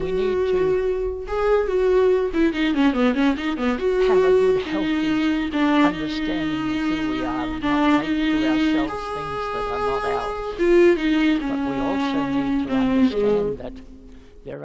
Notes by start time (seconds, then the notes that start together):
0.00 F#4
1.27 G#4
1.67 F#4
2.33 E4
2.53 D#4
2.74 C#4
2.93 B3
3.14 C#4
3.37 D#4
3.57 B3
3.78 F#4
4.65 D#4
5.52 D4
5.92 D#4
7.62 D4
8.02 D#4
8.87 G#4
10.58 F4
10.96 D#4
11.40 C#4
12.68 C4
13.10 G#3